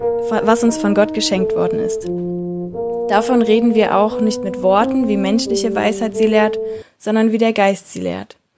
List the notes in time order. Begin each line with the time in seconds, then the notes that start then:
0.00 A#3
0.67 D#4
1.36 A3
2.03 F3
2.73 A#3
4.09 B3
4.79 C4
5.45 G3
6.13 A3